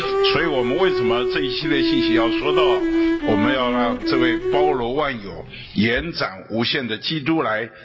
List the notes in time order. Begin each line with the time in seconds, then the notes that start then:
0.00 G4
0.39 F#4
1.62 E4
2.42 F#4
2.79 E4
3.20 D4
3.57 B3
4.02 E4
4.40 F#4